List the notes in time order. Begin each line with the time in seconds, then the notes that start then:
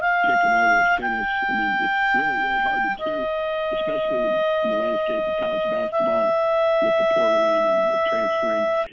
0.00 F5
1.01 G5
2.98 D#5
5.91 E5